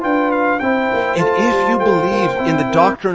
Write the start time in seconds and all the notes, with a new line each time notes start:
0.00 D4 F4 B4 G5
0.31 F5
0.59 C4 E4 C5 G5
0.93 A#3
1.17 A3 F4 A5
1.50 G3
1.79 A3 G5
2.11 A#3
2.37 C4 E4
2.68 A#4